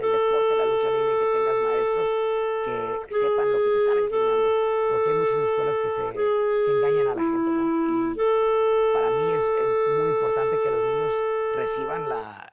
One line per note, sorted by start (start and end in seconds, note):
0.00 3.05 A4
3.10 4.09 G#4
4.09 6.12 A4
6.14 7.15 G#4
7.15 8.15 E4
8.15 12.22 A4